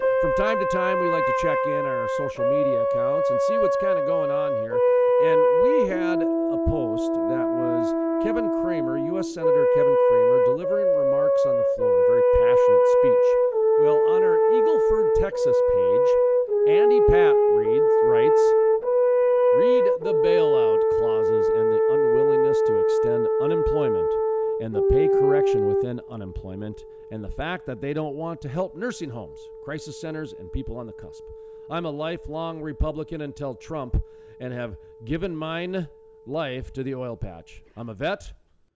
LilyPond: \new Staff \with { instrumentName = "horn" } { \time 4/4 \tempo 4 = 51 c''2 cis''2 | b'4 e'2. | b'4 cis''4 b'4. a'8~ | a'4 b'4 gis'4 a'4 |
b'4 a'2.~ | a'4 g'4 a'2~ | a'1~ | a'1 | }